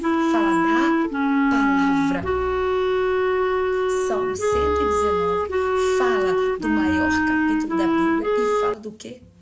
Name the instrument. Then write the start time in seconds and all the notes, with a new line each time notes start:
clarinet
0.00 E4
1.10 C#4
2.23 F#4
4.38 G#4
5.48 F#4
6.60 D#4
7.67 E4
8.21 G#4